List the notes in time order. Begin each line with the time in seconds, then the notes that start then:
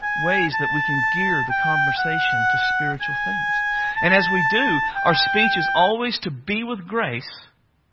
0.00 G#5
0.51 A5
1.48 G5
1.96 F#5
2.99 G#5
3.94 A5
4.93 G5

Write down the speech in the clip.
ways that we can gear the conversation to spiritual things. And as we do, our speech is always to be with grace,